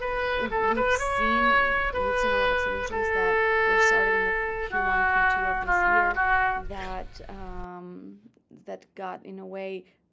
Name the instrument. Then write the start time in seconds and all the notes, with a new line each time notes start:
oboe
0.00 B4
0.50 A4
0.75 B4
0.99 C#5
1.93 B4
2.91 A4
4.70 F#4
5.66 F4
6.15 F#4